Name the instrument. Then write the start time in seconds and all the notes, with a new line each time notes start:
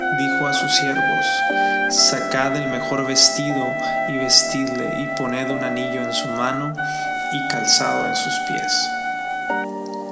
trumpet
0.00 F#5
0.94 G5
1.97 E5
6.76 F#5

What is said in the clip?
dijo a sus siervos, sacad el mejor vestido y vestidle y poned un anillo en su mano y calzado en sus pies.